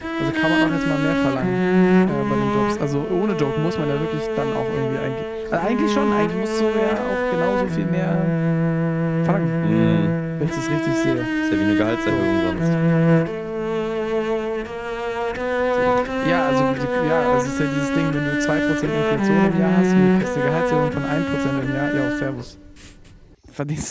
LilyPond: \new Staff \with { instrumentName = "cello" } { \time 4/4 \tempo 4 = 86 e'8 dis'8 cis'4 fis4 gis4 | a1 | gis4 a4 b4 e4~ | e2. e'4 |
dis'4 e'4 e4 a4~ | a4 ais4 b4 c'4 | b4 cis'4 d'4 a8 g8 | fis4 b4 cis'4 d'4 | }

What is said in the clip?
Also kann man auch jetzt mal mehr verlangen äh, bei den Jobs. Also ohne Joke muss man ja wirklich dann auch irgendwie eigentlich. Also eigentlich schon, eigentlich musst du ja auch genauso viel mehr verlangen, Mhm. wenn ich das richtig sehe. Ist ja wie eine Gehaltserhöhung sonst. So. Ja, also ja, also es ist ja dieses Ding, wenn du 2% Inflation im Jahr hast und du kriegst eine Gehaltserhöhung von 1% im Jahr, ja, auch Servus. Verdienst